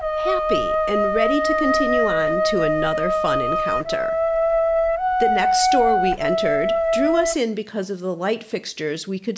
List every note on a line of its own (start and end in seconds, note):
0.00 3.82 D#5
3.83 4.97 E5
4.97 6.14 F#5
6.18 7.35 E5